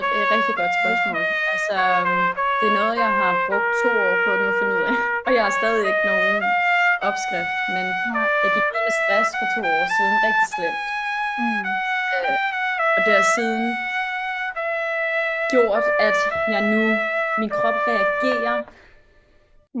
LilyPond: \new Staff \with { instrumentName = "trumpet" } { \time 4/4 \tempo 4 = 103 cis''4 f''4 dis''4 cis''8 c''8 | cis''4 c''4 ais'2~ | ais'4 cis''4 dis''4 f''4 | fis''2 d''4 e''4 |
fis''8 g''8 a''4 gis''2 | fis''4 g''8 fis''8 e''4 fis''4~ | fis''4 e''2 d''4 | e''2 d''2 | }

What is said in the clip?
et, et rigtig godt spørgsmål. Altså, øhm, det er noget, jeg har brugt to år på nu at finde ud af. Og jeg har stadig ikke nogen opskrift, men Nej. jeg gik ned med stress for to år siden, rigtig slemt. Mm. Øh, og det har siden gjort, at jeg nu, min krop reagerer, Mm.